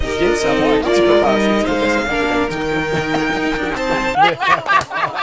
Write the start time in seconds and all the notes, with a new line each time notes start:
0.00 D#4 G4 A#4 D#5
0.18 D4 F4
0.42 C4 D#4
0.62 A4
0.80 A#3 F4 A#4 D5
1.05 G#3
1.24 G3 D#4 D#5
1.63 G#3 C5 F5
2.06 A#3 D4 A#4
2.49 D#3 D#4 G5
3.32 D#4
3.56 D4
3.73 C4 C5 A5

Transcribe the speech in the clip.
je viens de savoir à qui Oui, tu oui, peux garde. passer. Tu sais, le personnage de Danny Turcotte, là.